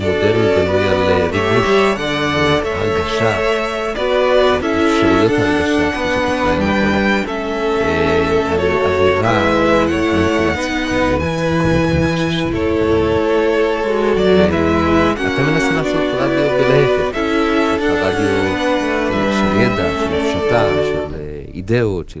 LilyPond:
<<
  \new Staff \with { instrumentName = "violin" } { \time 4/4 \tempo 4 = 91 d''2 e''4 fis''4 | e''2 d''4 e''4 | fis''2 g''4 e''4~ | e''4 cis''4 e''4 fis''4~ |
fis''4 gis''2 cis''4~ | cis''4. d''8 e''4 fis''4 | d''2 e''4 fis''4~ | fis''4 e''4. d''4. | }
  \new Staff \with { instrumentName = "violin" } { \time 4/4 a'4 b'4 cis''4 d''4 | cis''2 b'4 a'4~ | a'4 b'2 a'4~ | a'2 b'4 cis''4 |
b'2. a'4~ | a'2 b'4 fis'4~ | fis'4 b'4 a'2 | b'2 a'2 | }
  \new Staff \with { instrumentName = "viola" } { \time 4/4 fis'2 g'4 a'4~ | a'2 fis'4 e'4 | d'2. cis'4~ | cis'4 fis'4 e'2 |
dis'4 e'2.~ | e'4 fis'4 e'4 cis'4 | d'8 e'8 fis'4 e'4 d'4~ | d'2 cis'4 fis'4 | }
  \new Staff \with { instrumentName = "cello" } { \time 4/4 d'8 cis'8 b4 a8 g8 d4 | a2 b4 cis'4 | d'4 b4 g4 a4~ | a2 gis4 a4 |
b4 e2 a4~ | a4 gis8 fis8 gis4 ais4 | b2 cis'4 d'8 cis'8 | b8 a8 g4 a4 d4 | }
>>